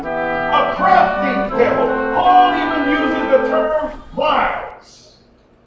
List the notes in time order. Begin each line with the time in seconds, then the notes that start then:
0.00 E3 B3 G4 E5
0.76 F#3 A3 F#4 D5
1.13 G3 B3
1.48 A3 C4 E4 C5
1.86 F#4
2.21 B3 D4 G4 B4
2.96 C4 E4 A4
3.31 A3 C4 B4
3.50 C5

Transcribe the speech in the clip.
A crafty devil. Paul even uses the term wiles,